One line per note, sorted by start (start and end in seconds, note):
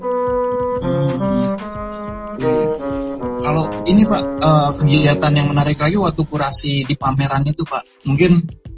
0.00 0.80 B3
0.81 1.18 F3
1.18 1.58 G3
1.59 2.39 G#3
2.40 2.77 D#3
2.77 3.17 C#3
3.17 3.57 B2
3.59 3.99 G#2
4.01 4.77 C#3
4.77 5.57 F#2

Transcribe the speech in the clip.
Hmm. Iya iya. Kalau ini Pak eh, kegiatan yang menarik lagi waktu kurasi di pameran itu Pak, mungkin